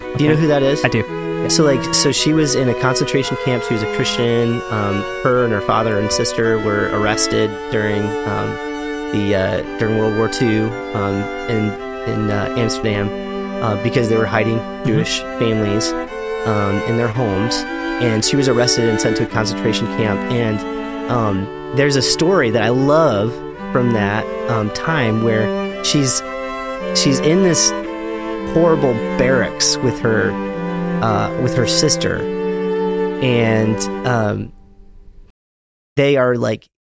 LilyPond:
<<
  \new Staff \with { instrumentName = "violin" } { \time 4/4 \tempo 4 = 56 b'4. cis''8 dis''4 f''4 | fis''4 d''4 e''4 fis''4~ | fis''4 g''4 f''4 e''4 | d''2 e''4 fis''4 |
g''4 fis''4 e''2 | d''1 | e''4 d''4 c''2 | b'4 c''4 a'4 b'4 | }
  \new Staff \with { instrumentName = "violin" } { \time 4/4 fis'4 gis'8 ais'8 b'2 | cis''4 b'4 a'2~ | a'4 g'2.~ | g'2. c''4 |
b'4 a'4 b'4 a'4~ | a'2 b'8 c''8 d''4~ | d''8 c''4 b'8 a'2 | g'2 a'4. g'8 | }
  \new Staff \with { instrumentName = "viola" } { \time 4/4 dis'4 e'4 fis'4 gis'4 | fis'2 e'4 d'4~ | d'2. c'4 | b2 c'8 e'8 a'4 |
d'8 e'8 fis'8 e'8 d'8 cis'16 b16 cis'4 | fis'2 g'2~ | g'4 a'8 e'4. d'4~ | d'4 e'4 d'2 | }
  \new Staff \with { instrumentName = "cello" } { \time 4/4 b4 e4 b4 ais8 gis8 | ais4 b4 cis'4 d'4~ | d'4 b2 c'4 | g2 c'8 b8 a4 |
b8 cis'8 d'4 g4 a4 | d2 g8 a8 b8 g8 | c'4 fis8 gis8 a8 g8 fis8 d8 | g8 f8 e4 fis4 g4 | }
>>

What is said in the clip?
Do you know who that is? I do. Yeah. So like so she was in a concentration camp. She was a Christian. Um, her and her father and sister were arrested during um the uh during World War II um in in uh, Amsterdam uh, because they were hiding Jewish families um in their homes, and she was arrested and sent to a concentration camp. And um, there's a story that I love from that um time where she's she's in this horrible barracks with her uh with her sister. And um they are like